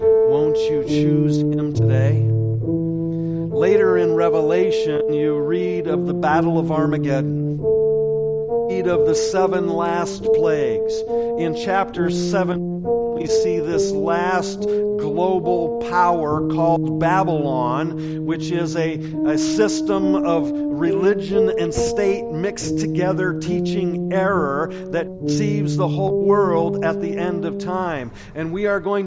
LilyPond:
\new Staff \with { instrumentName = "tuba" } { \time 4/4 \tempo 4 = 69 a4 d4 a,4 e4 | a2~ a8. f8 e8 d16~ | d8. a4 ais8 a8 g4 a16~ | a8. ais4 f4 ais8 a8 g16~ |
g8. gis4 ais4 dis4~ dis16~ | dis2 dis'4 d'4 | g8 a8 ais4 dis4 f4 | fis4 d4 g2 | }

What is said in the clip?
Won't you choose Him today? Later in Revelation, you read of the Battle of Armageddon of the seven last plagues. In chapter 7, we see this last global power called Babylon, which is a, a system of religion and state mixed together, teaching error that deceives the whole world at the end of time. And we are going